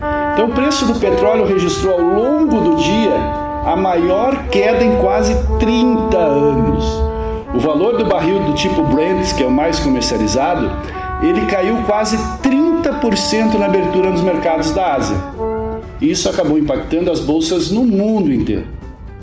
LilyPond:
\new Staff \with { instrumentName = "trombone" } { \time 4/4 \tempo 4 = 121 d'4 cis'4 b4 g'4 | fis'8 e'8 d'2. | cis'4 b2 a4~ | a2. cis'4 |
d'1~ | d'2 fis'2~ | fis'4 e'4 d'2~ | d'2 cis'4 a4 | }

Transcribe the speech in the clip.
Então, o preço do petróleo registrou ao longo do dia a maior queda em quase 30 anos. O valor do barril do tipo Brent, que é o mais comercializado, ele caiu quase 30% na abertura nos mercados da Ásia. Isso acabou impactando as bolsas no mundo inteiro.